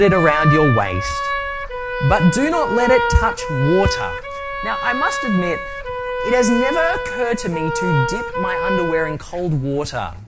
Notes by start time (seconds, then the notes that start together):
0.00 D5
0.83 C#5
1.69 B4
2.52 A#4
3.37 B4
4.22 C#5
5.84 B4
7.52 A#4
8.32 B4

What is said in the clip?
it around your waist, but do not let it touch water. Now, I must admit, it has never occurred to me to dip my underwear in cold water